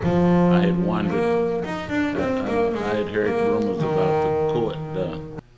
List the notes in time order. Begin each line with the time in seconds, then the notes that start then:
0.03 F3
1.10 A#3
1.64 D#4
1.89 D4
2.18 C4
2.47 A#3
2.74 G#3
3.26 A#3
3.79 D#3